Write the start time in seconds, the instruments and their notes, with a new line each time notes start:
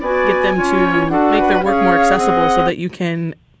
0.00 bassoon B3, clarinet F#4, oboe D5, flute G#5
0.53 bassoon C#4, clarinet F4, oboe C#5
1.08 bassoon D4, clarinet F#4, oboe A4, flute F#5
1.39 oboe B4
1.63 bassoon C#4, clarinet G#4, oboe C#5, flute F5
2.15 bassoon C4, oboe D#5, flute F#5